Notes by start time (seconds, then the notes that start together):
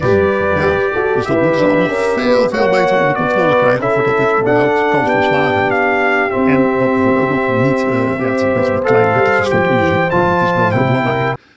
0.00 G3 G4 B4 D5
0.61 G4
0.92 F#4 A4
1.24 E4 B4 E5
1.58 D4
1.88 C#4 A#4
2.20 B3 B4
2.51 A#3 F#4 C#5 F#5
3.14 B3 B4 D5
3.79 C#4 E4 A4 E5
4.43 D4 F#5
5.02 B3 G4 G5
5.70 F5
6.30 C4 E5
8.19 G4 C5
8.54 B3
8.83 A3 A4 F5
9.14 G3
9.44 G4 G5
9.51 F3
9.78 E3
10.10 F3 F4 A5
10.71 C3 E4 G5
11.04 A#4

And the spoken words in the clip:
doen vervolgens? Dus dat moeten ze allemaal nog veel, veel beter onder controle krijgen voordat dit überhaupt kans van slagen heeft. En wat bijvoorbeeld ook nog niet, eh, ja, het zijn een beetje de kleine lettertjes van het onderzoek, maar dat is wel heel belangrijk.